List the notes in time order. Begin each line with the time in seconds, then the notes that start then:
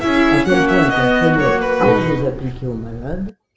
0.00 C#4 E4 G#4 E5
0.45 A#3 C#4 F#4 F#5
0.68 E5
0.89 B3 D#5
1.35 F#3 A#3 C#5
1.60 B4
1.84 B2 D#4